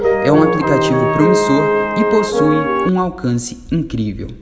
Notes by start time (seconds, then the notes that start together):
0.00 G3 A#3 A#4 D#5
0.32 F3 G#4 C#5
0.60 D#3 D#4 G4 C5
0.91 C#5
1.16 G#3 G#4 C5
2.30 A#3 C#4
2.36 C#5
2.64 G4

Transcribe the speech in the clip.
É um aplicativo promissor e possui um alcance incrível.